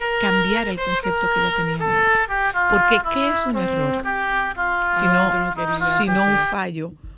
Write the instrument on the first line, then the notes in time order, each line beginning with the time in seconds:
oboe
0.00 A#4
0.77 C5
1.02 A#4
1.79 A4
2.28 G4
2.53 F4
3.03 E4
3.52 C4
4.04 G4
4.55 F4
5.55 D#4
5.79 F4
6.06 G4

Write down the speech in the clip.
cambiara el concepto que ella tenía de ella. Porque ¿qué es un error? Sino, no sino un fallo